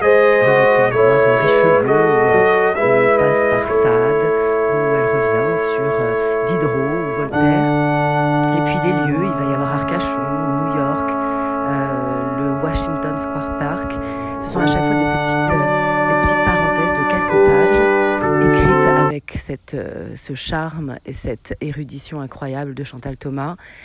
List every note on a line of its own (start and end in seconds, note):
0.00 0.91 G#3
0.00 0.46 G#4
0.00 0.93 C5
0.00 0.90 D#5
0.46 0.92 F#4
0.90 1.37 A3
0.90 1.83 E4
0.90 1.81 C#5
0.90 1.40 C#5
1.38 2.29 G#3
1.38 1.85 B4
1.84 2.75 F#4
1.84 2.76 A4
1.84 2.74 D#5
2.32 2.76 F#3
2.74 3.67 G#3
2.74 7.30 E4
2.74 3.67 B4
2.74 3.17 E5
3.17 3.63 D#5
3.67 7.31 A3
3.67 17.29 A4
3.67 7.31 C#5
7.30 9.13 D3
7.30 9.09 D4
7.30 9.13 F#5
9.09 14.56 A3
9.09 14.54 C#4
9.09 14.58 E5
14.56 15.46 D3
14.56 18.65 D4
14.56 15.49 F#5
15.46 17.28 F#3
15.46 17.28 D5
17.28 18.22 G3
17.28 18.20 G4
17.28 18.19 B4
18.21 19.11 D3
18.21 19.11 F#4
18.21 19.11 A4
18.67 19.11 C4